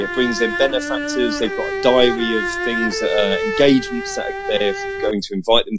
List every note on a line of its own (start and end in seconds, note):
0.00 0.70 F4
0.70 1.43 D4
1.46 2.18 G4
2.18 2.90 F4
2.90 3.64 A4
3.64 5.10 G4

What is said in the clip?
It brings in benefactors. They've got a diary of things that are engagements that they're going to invite them